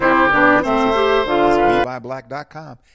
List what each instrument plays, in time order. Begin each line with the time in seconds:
0.00 bassoon C4, clarinet E4, oboe G4, flute C5
0.31 bassoon B3, clarinet D4, flute D5
0.62 bassoon A3, clarinet C4, oboe C5, flute E5
0.94 clarinet G4
1.24 bassoon D3, clarinet F4, flute F5
1.57 oboe B4